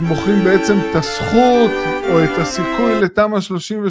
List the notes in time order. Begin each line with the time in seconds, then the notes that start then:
0.00 C#4 E4 A4 G5
1.02 D4 F5
1.52 B3 G4 G5
2.02 A3 C4 F5
2.27 B3 D4
2.42 C4
2.53 E4 C5 E5
2.80 F4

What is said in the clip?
מוכרים בעצם את הזכות או את הסיכוי לתמ"א